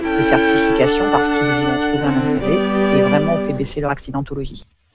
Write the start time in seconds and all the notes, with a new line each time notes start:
0.00 C#4 E4 A4 G5
0.80 D4 F#5
1.99 D3 C4
2.38 G3 B3 G4 D5